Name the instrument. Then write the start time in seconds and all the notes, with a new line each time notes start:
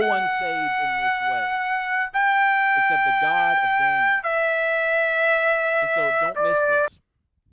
trumpet
0.00 F#5
2.13 G5
4.23 E5
6.35 D5